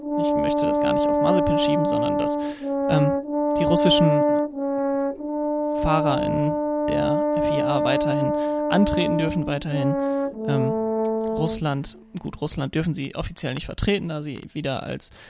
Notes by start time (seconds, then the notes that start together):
0.00 D4
2.58 C#4
3.22 D4
4.50 C#4
5.17 D4
9.67 C#4
10.33 A3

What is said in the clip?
ich möchte das gar nicht auf Mazepin schieben, sondern dass ähm, die russischen Fahrer in der FIA weiterhin antreten dürfen, weiterhin ähm, Russland, gut, Russland dürfen sie offiziell nicht vertreten, da sie wieder als